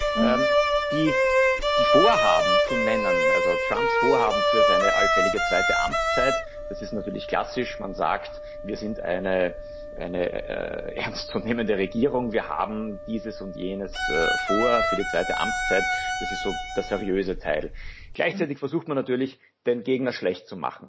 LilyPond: \new Staff \with { instrumentName = "violin" } { \time 4/4 \tempo 4 = 112 d''2 c''4 d''4 | dis''8 d''8 c''2 ais'4 | d''4 e''4 f''4 e''4 | d''1~ |
d''1~ | d''1~ | d''2 fis''4 e''4 | fis''1 | }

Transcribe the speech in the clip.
Mhm. Ähm, die die Vorhaben zu nennen, also Trumps Vorhaben für seine allfällige zweite Amtszeit, das ist natürlich klassisch. Man sagt, wir sind eine eine äh, ernstzunehmende Regierung. Wir haben dieses und jenes äh, vor für die zweite Amtszeit. Das ist so der seriöse Teil. Gleichzeitig versucht man natürlich, den Gegner schlecht zu machen.